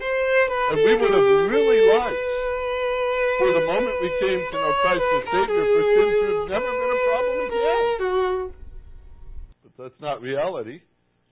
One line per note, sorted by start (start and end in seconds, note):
0.00 0.48 C5
0.48 0.73 B4
0.74 0.99 A4
0.99 1.49 G4
1.51 2.01 A4
2.01 4.51 B4
4.52 4.97 C#5
4.97 5.22 B4
5.26 5.47 A#4
5.47 6.47 G#4
6.52 7.49 B4
7.49 7.99 A#4
7.99 8.49 F#4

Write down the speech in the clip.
And we would have really liked for the moment we came to know Christ as Savior for sin to have never been a problem again. But that's not reality.